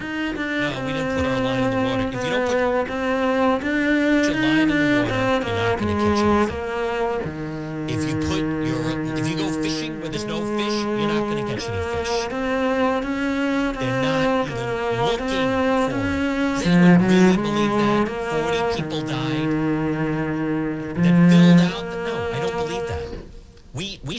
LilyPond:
\new Staff \with { instrumentName = "cello" } { \time 4/4 \tempo 4 = 83 dis'8 d'8 c'2 b4 | c'4 d'4 dis'8 d'8 c'8 ais8 | gis4 ais4 dis2~ | dis2 gis2 |
ais4 c'4 cis'4 c'4 | ais4 c'4 cis'4 f8 fis8 | gis4 ais4 dis2~ | dis4 f4 ais2 | }